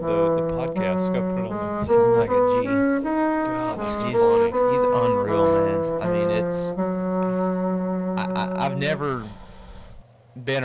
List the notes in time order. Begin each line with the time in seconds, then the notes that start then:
0.00 E3
0.74 F#3
1.48 G#3
1.87 A#3
2.26 B3
2.63 C#4
3.03 D#4
3.76 G#3
4.11 A#3
4.50 B3
5.26 E3
6.02 F3
6.76 F#3